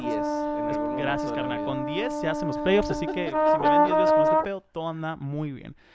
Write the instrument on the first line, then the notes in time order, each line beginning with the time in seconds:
trombone
0.00 D4
3.32 D#4
3.62 D4
3.89 D#4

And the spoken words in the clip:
10 en algún momento. Gracias, carnal. Con 10 se hacen los playoffs, así que si me ven 10 veces con este pedo, todo anda muy bien.